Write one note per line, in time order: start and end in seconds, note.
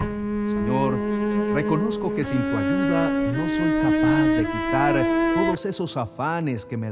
0.00 2.22 G#3
2.23 3.33 C#4
3.33 4.43 D#4
4.43 5.54 E4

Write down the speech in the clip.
Señor, reconozco que sin tu ayuda no soy capaz de quitar todos esos afanes que me